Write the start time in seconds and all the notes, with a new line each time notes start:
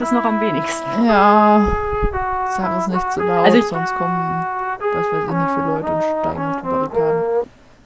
0.00 E4
1.07 G#4
2.12 F#4
2.62 E4
2.93 F#4
3.18 G#4
3.73 F#4
4.80 G#4
5.29 C#4
5.82 D#4
6.36 C#4
6.63 C4
6.92 A#3